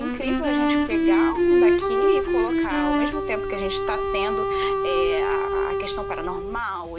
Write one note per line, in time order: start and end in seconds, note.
0.00 0.21 B3
0.23 0.43 C4
0.43 0.88 D4
0.90 1.35 E4
1.35 1.80 F4
1.80 2.25 G4
2.26 2.48 F4
2.48 2.69 E4
2.69 3.12 D4
3.12 6.59 G4